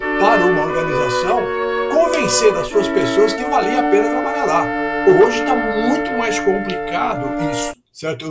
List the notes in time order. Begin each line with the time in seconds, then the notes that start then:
0.00 D4 F#4 A4 D5
0.67 B3 B4
1.32 A#3 C#5
1.97 B3 B4 D5
2.69 C#4 E4 A4 E5
3.36 D4 F#5
4.03 F5
4.72 D3
7.10 D4
7.37 A#4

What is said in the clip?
para uma organização convencer as suas pessoas que valia a pena trabalhar lá. Hoje está muito mais complicado isso, certo?